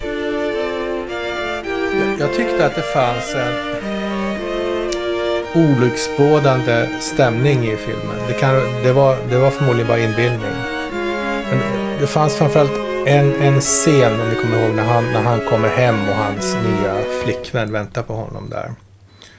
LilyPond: <<
  \new Staff \with { instrumentName = "violin" } { \time 4/4 \tempo 4 = 110 d''2 f''4 g''4 | f''2. dis''4~ | dis''4 d''4 g''2~ | g''2 dis''2~ |
dis''4 f''8 fis''8 gis''4 fis''4 | f''4 e''8 dis''2~ dis''8 | cis''4 e''4 fis''4 gis''4 | e''4 fis''4 e''4 dis''4 | }
  \new Staff \with { instrumentName = "violin" } { \time 4/4 a'2 d''4 g'4 | c''4 d''8 dis''8 d''4 dis''8 cis''8 | c''4 ais'2.~ | ais'2 c''2~ |
c''4 cis''4 dis''4 cis''4~ | cis''2. c''4 | gis'4 cis''4. b'4. | cis''2 b'8 ais'8 b'4 | }
  \new Staff \with { instrumentName = "viola" } { \time 4/4 f'2. e'4 | f'4 ais'2. | f'2 dis'2~ | dis'2. gis'4~ |
gis'2. cis'8 dis'8 | f'8 cis'8 ais'4 gis'4. fis'8 | e'4 gis'4 fis'4 e'8 fis'8 | gis'4 cis'4 fis'2 | }
  \new Staff \with { instrumentName = "cello" } { \time 4/4 d'4 c'4 ais8 a8 ais8 g8 | a4 ais8 c'8 d'4 g4 | a4 ais4 dis'2~ | dis'4 dis4 gis2~ |
gis4 cis'4. c'8 ais4 | gis4 g4 gis2 | cis4 cis'4 dis'4 e'8 dis'8 | cis'8 b8 ais8 gis8 fis4 b4 | }
>>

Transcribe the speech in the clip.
Jag, jag tyckte att det fanns en olycksbådande stämning i filmen. Det, kan, det, var, det var förmodligen bara inbildning. Men det, fanns framförallt en, en scen, om ni kommer ihåg, när han, när han kommer hem och hans nya flickvän väntar på honom där.